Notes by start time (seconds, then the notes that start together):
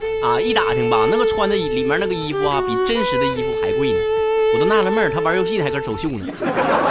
0.01 A4
2.30 G4
2.52 F#4
2.94 B4
3.35 A4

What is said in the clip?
啊，一打听吧，那个穿的里面那个衣服啊，比真实的衣服还贵呢。我都纳了闷儿，他玩游戏还搁走秀呢。